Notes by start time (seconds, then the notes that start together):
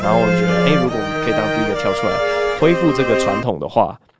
0.00 F3 G#4 C5 F5
0.47 D5
0.87 D#3 A#4 D#5 G5
1.72 A#3 D5 F5
2.16 G#4
2.59 C4 G4 C5 D#5